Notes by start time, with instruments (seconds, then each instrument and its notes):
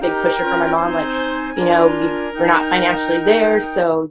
0.00 bassoon D#4, clarinet G4, oboe A#4, flute G5
0.39 bassoon C#4, clarinet F4
0.76 bassoon C4, clarinet D#4, oboe C5, flute G#5
1.55 bassoon D4, clarinet F4, oboe A#4
2.31 clarinet D#4, bassoon D#4, flute G5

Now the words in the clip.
big pusher for my mom, like, you know, we, we're not financially there, so